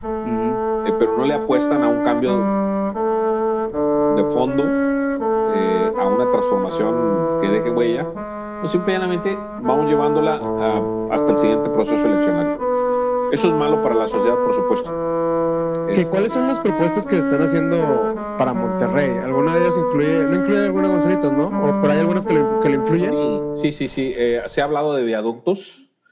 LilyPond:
\new Staff \with { instrumentName = "bassoon" } { \time 4/4 \tempo 4 = 81 a2 d'4 g4 | a4 d4 cis'4 a4 | b4 e2 gis4~ | gis4 a4 a,4 d4 |
d'4 b4 a4 b4 | e2 e'8 dis'8 cis'4 | a8 gis8 fis4 b4 cis'4 | d'4 g4 a4 d4 | }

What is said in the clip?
Eh, pero no le apuestan a un cambio de fondo, eh, a una transformación que deje huella. No, simplemente vamos llevándola hasta el siguiente proceso eleccionario. Eso es malo para la sociedad, por supuesto. ¿Qué, ¿Cuáles son las propuestas que están haciendo para Monterrey? ¿Alguna de ellas incluye, no incluye alguna Gonzalitos, no? ¿O pero hay algunas que le, que le influyen? Sí, sí, sí. Eh, se ha hablado de viaductos,